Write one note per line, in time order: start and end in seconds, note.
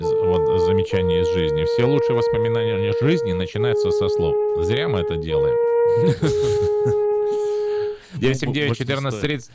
0.00 0.88 A4
0.90 3.54 A#4
3.54 5.28 G#4
5.28 6.16 A#4
6.21 7.97 G#4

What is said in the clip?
Да. вот замечание из жизни. Все лучшие воспоминания жизни начинаются со слов. Зря мы это делаем. 979-1430,